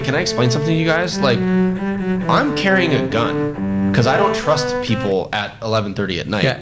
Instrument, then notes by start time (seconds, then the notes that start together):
cello
0.00 A3
1.11 G3
1.32 F#3
1.77 G3
1.99 F#3
2.23 E3
2.43 D3
2.65 C3
3.10 D3
3.57 G2
4.00 A3
4.42 B3
4.89 C4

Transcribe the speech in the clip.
can I explain something to you guys? Like, I'm carrying a gun because I don't trust people at 11:30 at night Yeah.